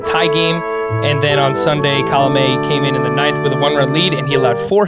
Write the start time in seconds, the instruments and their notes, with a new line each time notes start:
0.00 tuba A3, trombone E4, horn A4, trumpet C#5
0.89 tuba A2
1.27 tuba G3, trombone C#4, horn E4, trumpet A4
1.52 trombone B3
1.70 tuba F#3, trombone A3, horn A4, trumpet C#5
1.93 tuba E3, horn G4
2.15 tuba D3, horn F#4, trumpet D5
4.28 tuba G3, trombone A#3, horn G4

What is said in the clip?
tie game. And then on Sunday, Colome came in in the ninth with a one run lead, and he allowed four